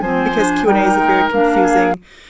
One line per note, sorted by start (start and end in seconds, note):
0.00 0.65 F3
0.00 0.34 C4
0.00 0.67 C5
0.00 0.65 G#5
0.35 0.66 D4
0.65 0.97 G3
0.65 1.31 D#4
0.65 1.62 A#4
0.65 1.30 G5
0.97 1.29 G#3
1.30 1.94 A#3
1.30 1.94 D4
1.30 1.94 F5
1.62 1.94 G#4